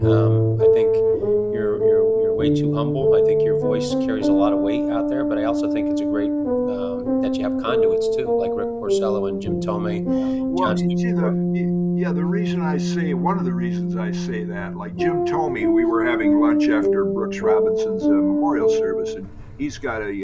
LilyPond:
\new Staff \with { instrumentName = "tuba" } { \time 4/4 \tempo 4 = 100 a,4 a4 gis4 a4 | d4 a4 b8 c'8 d'4~ | d'2~ d'8. b4 c'16~ | c'8. a4 ais4 g4 f16~ |
f8. c'4 f2~ f16~ | f1~ | f4 f'4 e'4 d'4 | g4 a4 d'4 a4 | }